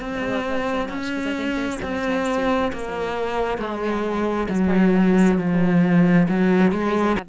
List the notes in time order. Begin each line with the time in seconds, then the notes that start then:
0.00 C4
0.88 C#4
1.82 C4
2.72 A#3
3.57 G#3
4.49 F#3
5.38 F3
6.28 F#3
6.72 G#3